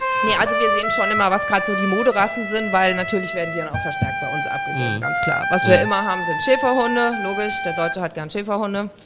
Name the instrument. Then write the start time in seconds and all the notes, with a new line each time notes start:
trumpet
0.00 C5
0.45 D5
0.82 E5
1.29 D5
2.11 E5
3.73 G5
5.01 F5
5.41 G5
5.84 A5
7.11 G5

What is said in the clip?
Nee, also wir sehen schon immer, was gerade so die Moderassen sind, weil natürlich werden die dann auch verstärkt bei uns Mhm. abgegeben, ganz klar. Was wir immer haben, sind Schäferhunde, logisch, der Deutsche hat gern Schäferhunde.